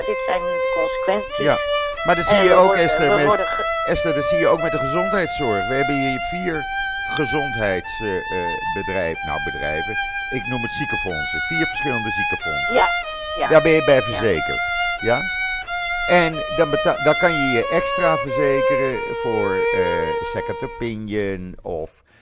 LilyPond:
\new Staff \with { instrumentName = "violin" } { \time 4/4 \tempo 4 = 92 c''2 d''4 e''4 | f''4 e''4 d''4 e''4 | f''2 g''2 | a''2 g''2 |
gis''4 fis''4 gis''4 f''4 | dis''2 f''4 fis''4 | f''4 dis''4 f''4 cis''4 | c''4 ais'2. | }